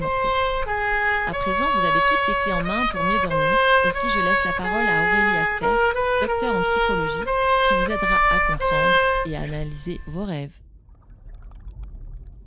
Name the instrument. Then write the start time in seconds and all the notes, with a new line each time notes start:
oboe
0.00 C5
0.66 G#4
1.32 C#5
2.63 D#5
2.93 C#5
3.29 C5
3.94 C#5
4.63 G#4
5.61 A#4
5.94 B4
6.27 A#4
7.26 C5
7.89 D5
8.60 C5